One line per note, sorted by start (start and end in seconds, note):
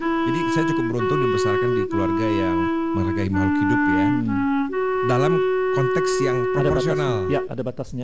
0.00 0.94 E4
0.96 1.87 F#4
1.87 3.28 E4
3.30 4.23 D4
4.23 4.69 C#4
4.69 7.47 F#4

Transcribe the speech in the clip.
Jadi saya cukup beruntung dibesarkan di keluarga yang menghargai makhluk hidup ya. Hmm. Dalam konteks yang Ada proporsional. batasnya. Ya, ada batasnya.